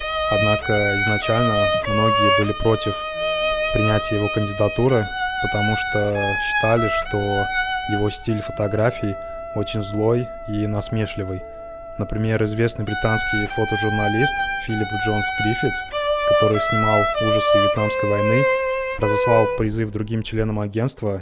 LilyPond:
\new Staff \with { instrumentName = "violin" } { \time 4/4 \tempo 4 = 98 dis''4 fis''4 dis''4 cis''4 | dis''1 | fis''2 gis''4 e''8 fis''8~ | fis''4. e''2~ e''8~ |
e''1~ | e''4 fis''4 g''2 | fis''2 d''4 e''4 | d''4 c''2 b'4 | }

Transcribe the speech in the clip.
однако изначально многие были против принятия его кандидатуры, потому что считали, что его стиль фотографий очень злой и насмешливый. Например, известный британский фотожурналист Филипп Джонс Гриффитс, который снимал ужасы Вьетнамской войны, разослал призыв другим членам агентства